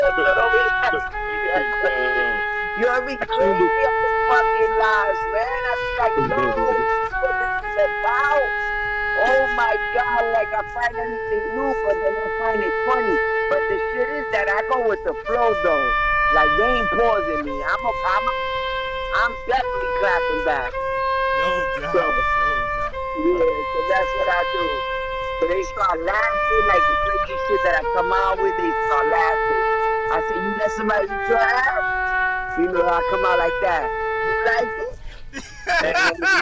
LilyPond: \new Staff \with { instrumentName = "oboe" } { \time 4/4 \tempo 4 = 55 fis'4 gis'2 a'4~ | a'4 b'8 a'16 gis'16 a'8 fis'8 gis'4~ | gis'2 a'2~ | a'2 d''2 |
c''2 b'4 c''4 | d''4 c''2. | d''4 c''8 ais'8 a'2~ | a'8 g'8 fis'4 b'4 a'4 | }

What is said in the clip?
So don't eat ass. Yo. You know me crazy on the fucking lives, man. I'm like, yo, what this is about? Oh my god, like I find everything new, but then I find it funny. But the shit is that I go with the flow though. Like they ain't pausing me. I'm a, I'm a, I'm definitely clapping back. No doubt. No doubt. Yeah, so that's what I do. So they start laughing, like the crazy shit that I come out with, they start laughing. I said, you let somebody eat your ass? You know, I come out like that. You like it? and,